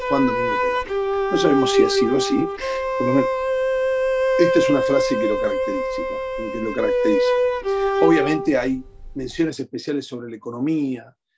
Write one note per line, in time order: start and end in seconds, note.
0.00 0.85 B4
0.88 2.57 G4
2.59 6.78 C5
6.78 7.62 B4
7.62 8.47 G4